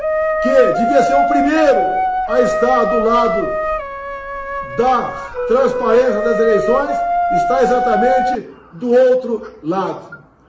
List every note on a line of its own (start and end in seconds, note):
0.00 0.74 D#5
0.74 1.49 F5
1.53 2.27 F#5
2.27 3.03 D#5
3.03 3.41 E5
3.41 3.78 D#5
3.78 5.30 C#5
5.34 6.06 B4
6.06 6.82 D#5
6.85 7.60 F5
7.60 8.35 F#5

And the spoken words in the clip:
que devia ser o primeiro a estar do lado da transparência das eleições, está exatamente do outro lado.